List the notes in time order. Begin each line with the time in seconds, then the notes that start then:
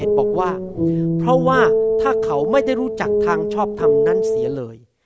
0.00 G#3
0.36 F#3
0.77 E3
1.52 A3
3.02 G#3
3.79 A3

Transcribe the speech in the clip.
บอกว่าเพราะว่าถ้าเขาไม่ได้รู้จักทางชอบธรรมนั้นเสียเลย